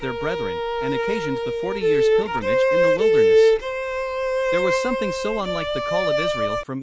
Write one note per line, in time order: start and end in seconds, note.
0.00 1.80 A#4
1.80 2.25 A4
2.26 2.41 A#4
2.41 2.98 C5
2.98 3.59 A4
3.60 5.42 C5
5.44 6.63 D5